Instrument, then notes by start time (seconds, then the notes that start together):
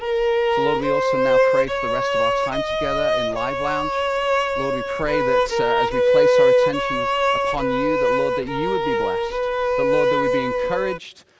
violin
0.00 A#4
0.82 C5
1.67 C#5
2.51 D#5
3.35 C#5
5.06 B4
5.49 A#4
5.91 B4
6.72 C#5
7.57 B4
8.46 A#4
9.30 B4